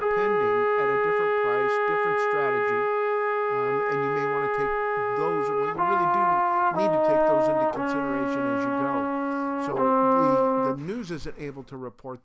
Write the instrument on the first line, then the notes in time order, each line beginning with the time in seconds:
trombone
0.00 G#4
5.77 F4
6.74 D#4
7.75 C#4
9.77 C4